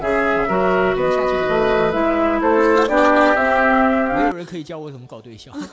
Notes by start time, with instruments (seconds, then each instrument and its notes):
0.00 bassoon C#3, clarinet G#4, oboe G#4, flute E5
0.48 bassoon F#3, clarinet F#4, oboe A#4
0.95 bassoon B3, oboe B4, flute D#5
1.49 bassoon A3
1.91 bassoon G#3, clarinet E4, flute E5
2.41 bassoon A3, oboe A4, flute C5
2.87 bassoon B3, clarinet D4, oboe G4, flute D5
3.35 bassoon C4, clarinet C4, flute E5
4.07 clarinet D4, flute F5